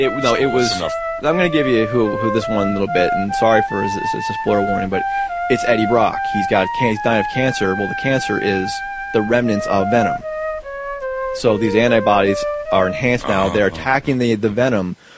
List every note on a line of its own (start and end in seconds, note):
0.01 0.40 E5
0.40 0.81 F5
0.81 1.22 E5
1.23 2.04 D5
2.04 2.41 C5
2.41 2.81 E5
2.86 3.27 F5
3.28 3.67 G5
3.67 4.47 A5
4.47 4.87 F5
4.91 5.28 G5
5.28 6.10 F5
6.10 6.51 G5
6.52 6.93 A#5
6.94 7.32 G#5
7.32 9.37 G5
9.41 9.78 D#5
9.78 10.19 F5
10.20 10.61 D#5
10.62 11.00 C#5
11.00 11.41 C5
11.44 11.85 A#4
11.85 12.24 C5
12.24 12.64 D5
12.64 13.05 D#5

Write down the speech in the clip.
It, no, So it was. enough. I'm going to give you who who this one a little bit, and sorry for it's, it's a spoiler warning, but it's Eddie Brock. He's got he's dying of cancer. Well, the cancer is the remnants of venom. So these antibodies are enhanced now. They're attacking the the venom.